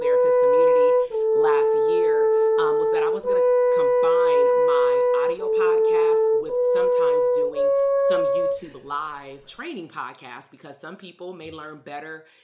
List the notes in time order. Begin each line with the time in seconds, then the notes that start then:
0.00 B4
1.10 A4
3.23 B4
5.38 A4
6.47 B4
7.53 C#5